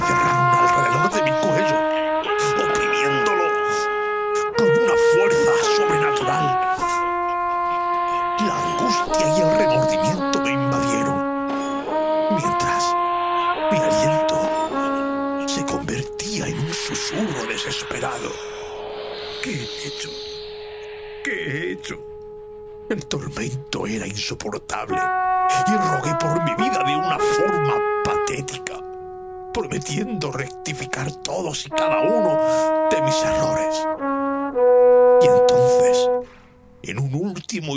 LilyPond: \new Staff \with { instrumentName = "trombone" } { \time 4/4 \tempo 4 = 53 f'4 dis'4 gis'2 | ais'4 gis'8 fis'8 f'2 | dis'4 cis'4. dis'8 f'4 | dis'4 cis'4 gis'2~ |
gis'1~ | gis'2 fis'4 e'8 fis'8 | gis'4 fis'2. | dis'2 cis'8 b4. | }